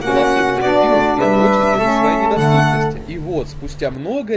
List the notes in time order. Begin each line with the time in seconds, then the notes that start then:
0.00 A#3 C#4 F#4 F#5
0.60 B3 D4 D5
0.89 A3
1.18 G3 B4 E5
1.77 A3 C#4 A4
2.35 D3 A3 F#5